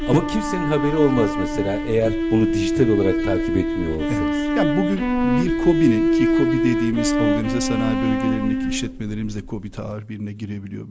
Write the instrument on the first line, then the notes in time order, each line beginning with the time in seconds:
viola
0.00 D4
2.03 E4
3.98 D4
4.98 B3
5.46 E4
6.95 D4
7.42 C4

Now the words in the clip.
Ama kimsenin haberi olmaz mesela eğer bunu dijital olarak takip etmiyor olsanız. Evet. Yani bugün bir KOBİ'nin ki KOBİ dediğimiz organize sanayi bölgelerindeki işletmelerimiz de KOBİ tabirine girebiliyor